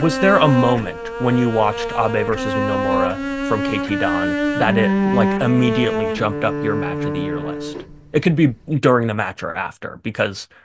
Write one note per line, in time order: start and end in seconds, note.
0.00 0.77 C4
0.79 2.33 A#3
2.34 3.10 C4
3.10 3.87 C#4
3.88 4.65 D4
4.65 5.40 G3
5.40 6.17 A3
6.19 7.73 D3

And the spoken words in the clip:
Was there a moment when you watched Abe versus Nomura from KT Don that it like immediately jumped up your match of the year list. It could be during the match or after because